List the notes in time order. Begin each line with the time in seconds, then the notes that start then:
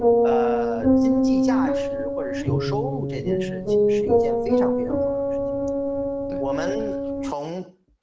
0.00 A#3
0.83 C4
1.64 C#4
2.46 C#3
3.25 F#3
3.65 G#3
4.08 A#3
4.48 B3
4.89 C#4